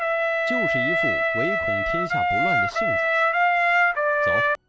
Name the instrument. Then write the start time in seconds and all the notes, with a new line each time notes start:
trumpet
0.00 E5
2.10 F5
2.74 E5
3.33 F5
3.95 D5